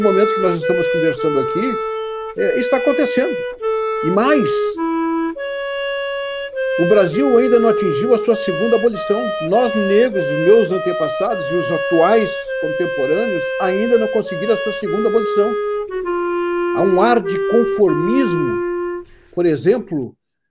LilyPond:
\new Staff \with { instrumentName = "clarinet" } { \time 4/4 \tempo 4 = 101 a'4 b'4 a'2 | b'2 a'4 gis'4 | e'4 cis''2 c''4 | gis'2 cis''4 dis''4 |
cis''4 c''4 dis''4 cis''4~ | cis''4 c''2. | cis''4 gis'4.~ gis'16 fis'16 f'4~ | f'4 g'4 f'2 | }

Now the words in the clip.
momento que nós estamos conversando aqui, é, está acontecendo. E mais, o Brasil ainda não atingiu a sua segunda abolição. Nós, negros, os meus antepassados e os atuais contemporâneos, ainda não conseguiram a sua segunda abolição. Há um ar de conformismo, por exemplo,